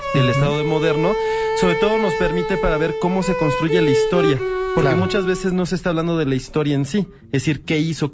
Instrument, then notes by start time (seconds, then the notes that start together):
violin
0.00 C#5
0.50 A4
3.20 B4
3.68 A4
4.13 G4
4.38 F#4